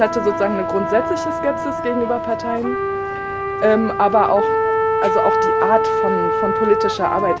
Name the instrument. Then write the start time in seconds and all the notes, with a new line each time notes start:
trombone
0.00 E4
2.63 G4
4.36 A4
6.97 F4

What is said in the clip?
hatte sozusagen eine grundsätzliche Skepsis gegenüber Parteien, ähm, aber auch, also auch die Art von, von politischer Arbeit